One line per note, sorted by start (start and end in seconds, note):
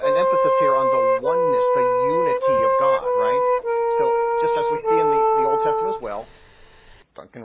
0.00 1.20 C5
1.21 2.39 B4
2.39 2.99 C5
3.01 3.61 B4
3.62 4.81 A#4
4.81 6.01 A4